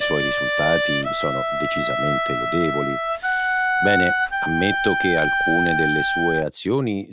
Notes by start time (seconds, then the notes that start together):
0.00 D5
1.04 E5
3.21 F#5
4.30 G5